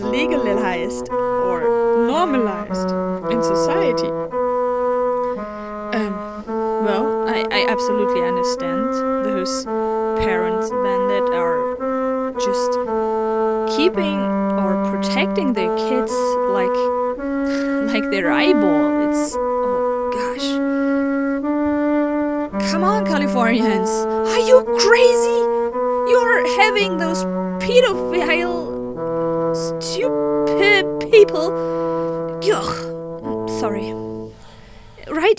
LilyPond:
\new Staff \with { instrumentName = "bassoon" } { \time 4/4 \tempo 4 = 56 b,4 b8 ais8 gis8 fis8 e4 | b4 gis4 a4 b4 | c'4 a4 b4 c'8 b8 | a4 g4. a8 b4 |
cis'4 d'4 b4 cis'4 | d'4 g4 a4 ais4 | b4 fis4 b,4 e4 | d4 e2 a,4 | }